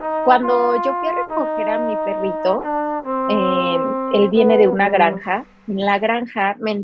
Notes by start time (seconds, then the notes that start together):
0.00 D#4
0.42 F4
1.29 D#4
2.62 D4
3.04 C4
4.34 B3
4.77 G3